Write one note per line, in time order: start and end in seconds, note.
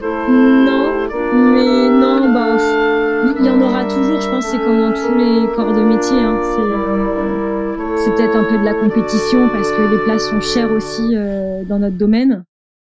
0.00 1.11 A3
0.00 1.11 E4
0.00 0.56 A4
0.00 1.08 C5
0.56 1.11 G4
1.08 2.22 A#3
1.08 4.44 D4
1.08 1.69 F4
1.08 1.64 D5
1.65 2.21 G4
1.65 2.20 E5
2.21 3.34 A3
2.21 3.31 A4
2.21 3.33 F5
3.31 4.42 A#4
3.31 5.57 E5
3.38 4.41 G3
4.41 4.97 A3
4.41 5.55 C#4
4.41 5.56 A4
5.01 6.68 A#3
5.56 6.66 D4
5.56 6.67 F4
5.56 7.78 D5
6.66 7.76 G3
6.66 8.88 E4
6.66 7.79 A#4
7.76 8.87 A3
7.76 11.13 A4
7.76 8.89 C#5
8.88 11.10 D3
8.88 11.10 F#4
8.88 11.11 D5